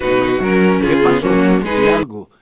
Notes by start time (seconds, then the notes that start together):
0.00 B2 D#4 F#4 B4
0.39 F#3 C#4 A#4
0.81 C#3 F4 G#4
1.03 B3
1.21 F#3 A#3 C#4 F#4
1.61 G#3 D#4 G#4 B4